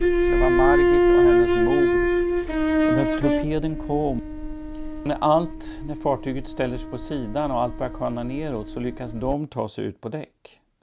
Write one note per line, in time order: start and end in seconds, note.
0.00 2.46 F4
2.47 3.21 D#4
3.21 3.44 D4
3.44 9.34 D#4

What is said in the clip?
Så det var Margit och hennes mor. Och när torpeden kom, när, allt, när fartyget ställer sig på sidan och allt börjar kana neråt så lyckas de ta sig ut på däck.